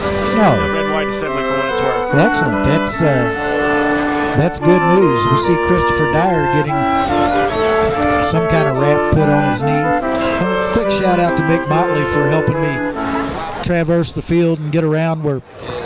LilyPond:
<<
  \new Staff \with { instrumentName = "flute" } { \time 4/4 \tempo 4 = 144 d''2. e''4 | fis''2 e''2 | fis''2. a''4 | c'''4 ais''2 a''4 |
g''4 f''4 e''4 f''4 | e''4 d''4 g''4 f''4 | e''4 d''2 c''4~ | c''4 b'2 a'4 | }
  \new Staff \with { instrumentName = "oboe" } { \time 4/4 b'2. c''4~ | c''4 fis'4 b'4 a'4~ | a'2. d''4 | dis''4 d''2 c''4 |
e''4 a'8 b'8 cis''4 d''4 | cis''4 a'4 b'4 a'4 | g'8 c''4. b'4 g'4 | a'2 gis'4 e'4 | }
  \new Staff \with { instrumentName = "clarinet" } { \time 4/4 g'1 | a'4 d'2 cis'4 | d'2. f'4~ | f'1 |
e'4 f'8 g'8 a'2~ | a'8 g'8 f'4 d'4 c'8 d'8 | e'4 a'4 g'8 f'8 e'4 | f'2 e'8 d'8 cis'4 | }
  \new Staff \with { instrumentName = "bassoon" } { \time 4/4 g2. c'4 | b4. a8 g4 a4 | d2. d'8 c'8 | ais8 a8 ais2 f'4 |
cis'4 d'4 a4 d'4 | a4 d4 g4 a8 b8 | c'4 fis4 g4 c4 | f4 d4 e4 a,4 | }
>>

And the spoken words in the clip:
No, the Red and White Assembly for what it's worth. Excellent. That's uh, that's good news. We see Christopher Dyer getting some kind of wrap put on his knee. Uh, quick shout out to Mick Motley for helping me traverse the field and get around where